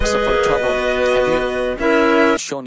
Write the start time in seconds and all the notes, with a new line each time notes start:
0.00 G#3 G#4 B4 D#5
0.30 A#3
0.58 B3 F#4
1.78 C#4 E4 A#4 E5